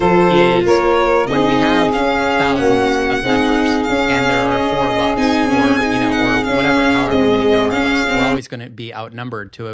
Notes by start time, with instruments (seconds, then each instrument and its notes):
0.00 tuba F3, viola F4, saxophone A4, violin C5
0.65 tuba A#3, saxophone A#4, violin C#5
1.26 tuba C4, viola D#4, saxophone G#4, violin D#5
1.92 viola C#4, tuba C#4, violin F5
2.55 tuba A#3, saxophone F#4, violin F#5
3.22 tuba C4, viola D#4, saxophone G#4
3.83 viola C#4, violin F5
3.89 tuba C#4
4.51 violin D#5
5.16 tuba C4, viola D#4, violin G#5
5.47 viola C#4
5.80 viola D#4
6.11 violin F#5
6.43 tuba C#4, violin F5
6.49 viola C#4
7.08 viola G#3, tuba C4, violin D#5
7.70 tuba C#4, viola C#4, violin F5
8.07 viola C4